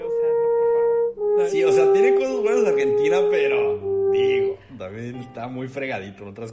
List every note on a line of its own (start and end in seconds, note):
0.00 1.14 A#4
1.16 1.48 G#4
1.48 2.24 G4
2.28 3.80 G#4
3.81 4.57 G4